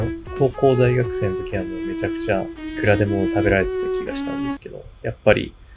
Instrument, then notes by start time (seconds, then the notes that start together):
viola
0.00 E4
0.26 F#4
0.53 G#4
0.99 F#4
1.54 E4
2.56 D#4
3.06 E4
3.55 F#4
4.07 C#4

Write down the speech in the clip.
高校大学生の時はもうめちゃくちゃいくらでも食べられてた気がしたんですけど、やっぱり